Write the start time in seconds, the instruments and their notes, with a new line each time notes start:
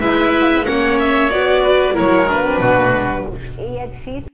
0.00 double bass G#3, viola E4, oboe B4, violin E5
0.65 double bass A#3, viola C#4, oboe C#5, violin F#5
0.99 violin E5
1.29 double bass B3, viola F#4, violin D5
1.62 oboe B4
1.93 double bass F#3, viola E4, oboe A#4, violin C#5
2.28 viola D4, violin B4
2.59 double bass B2, oboe F#4